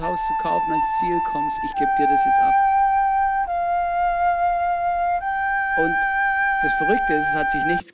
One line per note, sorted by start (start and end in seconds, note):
0.00 1.73 A5
1.73 3.46 G5
3.46 5.20 F5
5.20 7.80 G5